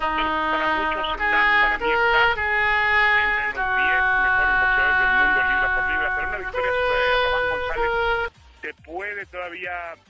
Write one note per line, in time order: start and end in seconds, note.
0.00 1.17 D#4
1.18 1.78 G#4
1.80 2.36 A#4
2.36 3.55 G#4
3.55 6.52 F#4
6.53 7.72 B4
7.75 8.28 A#4